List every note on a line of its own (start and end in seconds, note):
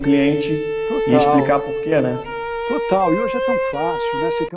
0.02 2.24 A4
2.24 2.99 A#4
3.00 3.73 C5
3.73 4.48 A#4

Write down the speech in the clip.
cliente total. e explicar por quê, né? Total, e hoje é tão fácil, né? Você tem